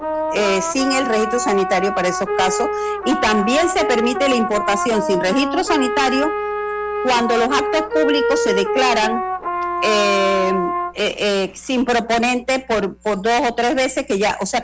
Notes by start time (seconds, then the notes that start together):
0.00 D#4
0.39 E4
0.77 F#4
2.26 G#4
3.02 F#4
3.77 G#4
4.14 F#4
4.52 F4
4.90 D#4
5.27 C#4
5.66 G#4
7.13 F#4
7.49 G#4
7.90 A#4
8.65 G#4
9.02 F#4
9.44 F4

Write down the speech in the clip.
eh, sin el registro sanitario para esos casos y también se permite la importación sin registro sanitario cuando los actos públicos se declaran eh, eh, eh, sin proponente por, por dos o tres veces, que ya, o sea,